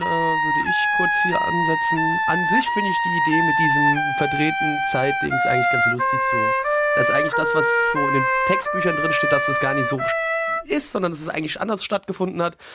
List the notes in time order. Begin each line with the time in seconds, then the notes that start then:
0.00 A#5
0.65 G#5
1.30 A#5
1.96 A5
2.65 A#5
3.30 A5
3.95 G5
5.30 F5
5.98 C5
6.63 D5
7.32 A#4
7.95 C5
8.64 D5
9.98 E5